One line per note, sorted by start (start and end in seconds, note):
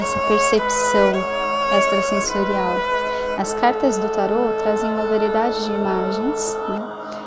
0.00 0.57 C#5
0.57 1.13 B4
1.13 2.26 C#5
2.28 3.39 B4
3.39 6.78 A4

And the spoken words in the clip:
essa percepção extrasensorial. As cartas do tarô trazem uma variedade de imagens né,